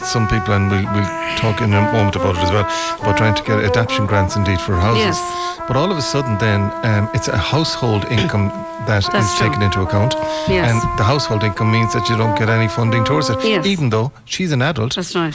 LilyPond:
\new Staff \with { instrumentName = "trombone" } { \time 4/4 \tempo 4 = 140 fis'2 e'2 | d'4 c'8 d'8 e'4 d'4 | c'8 b8 c'8 d'8 e'4 f'4~ | f'4 e'2.~ |
e'1~ | e'4 f'2 dis'4~ | dis'4 f'4 e'4 f'4~ | f'8 d'8 e'4 c'2 | }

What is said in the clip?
some people, and we'll, we'll talk in a moment about it as well, about trying to get adaptation grants indeed for houses. Yes. But all of a sudden, then, um, it's a household income that That's is true. taken into account. Yes. And the household income means that you don't get any funding towards it. Yes. Even though she's an adult, That's right.